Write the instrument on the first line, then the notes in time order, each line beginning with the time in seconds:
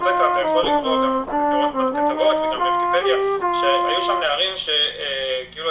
trombone
0.00 F4
0.42 D#4
0.65 D4
0.83 C4
1.31 D4
1.72 C4
1.92 D4
2.13 D#4
2.58 F4
3.01 G4
3.41 F4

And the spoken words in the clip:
טקה אתה יכול לקרוא גם לראות בכתבות וגם בוויקיפדיה שהיו שם נערים שכאילו